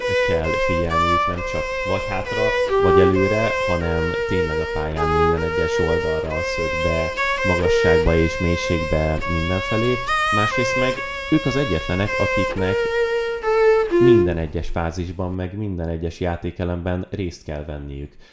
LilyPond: \new Staff \with { instrumentName = "viola" } { \time 4/4 \tempo 4 = 134 b'4 c''4 d''4 c''4~ | c''4 b'4 g'4 c''4~ | c''8 ais'2~ ais'8 gis'4 | ais'2 c''2 |
cis''8 c''8 ais'4 c''2~ | c''8 cis''2 dis''4 c''8~ | c''8 cis''2~ cis''8 c''4 | ais'2 a'4 f'4 | }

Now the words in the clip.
kell figyelniük, nem csak vagy hátra, vagy előre, hanem tényleg a pályán minden egyes oldalra, szögbe, magasságba és mélységbe mindenfelé. Másrészt meg ők az egyetlenek, akiknek minden egyes fázisban, meg minden egyes játékelemben részt kell venniük.